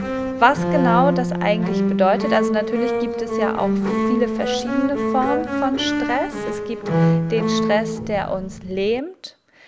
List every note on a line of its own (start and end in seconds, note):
0.00 0.55 C4
0.55 1.65 F3
1.65 2.20 G3
2.20 2.74 A3
2.74 3.28 A#3
3.28 3.56 A3
3.58 3.86 G3
3.87 4.40 A3
4.40 4.66 B3
4.66 4.93 C#4
4.94 5.22 A3
5.23 5.46 B3
5.46 5.74 C#4
5.77 6.32 D4
6.32 6.87 G#3
6.89 7.41 E3
7.41 7.96 A3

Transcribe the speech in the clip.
was genau das eigentlich bedeutet, also natürlich gibt es ja auch viele verschiedene Formen von Stress. Es gibt den Stress, der uns lähmt,